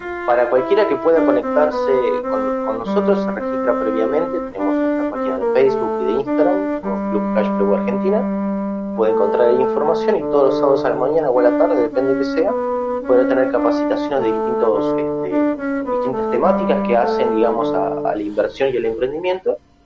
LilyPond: \new Staff \with { instrumentName = "bassoon" } { \time 4/4 \tempo 4 = 106 f'4 e'4 d'8 c'8 b4 | c'4 g4 c'2 | d'4 c'8 ais8 a4 d'4 | g1 |
a2 d2 | d'4 cis'4 b4 cis'4 | d'4 a4 d4 d'8 cis'8 | b8 a8 g4 a4 d4 | }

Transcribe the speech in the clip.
Para cualquiera que pueda conectarse con, nosotros, se registra previamente. Tenemos nuestra página de Facebook y de Instagram como Club Cashflow Argentina. Puede encontrar ahí información y todos los sábados a la mañana o a la tarde, depende que sea, puede tener capacitaciones de distintos, este, distintas temáticas que hacen, digamos, a, a la inversión y al emprendimiento.